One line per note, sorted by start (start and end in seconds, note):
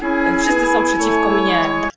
0.00 0.46 C#4
0.00 1.90 E4
0.00 0.96 G#4
0.00 1.90 G#5
0.46 0.93 B3
0.98 1.43 A3
0.98 1.90 C#5
1.43 1.90 G#3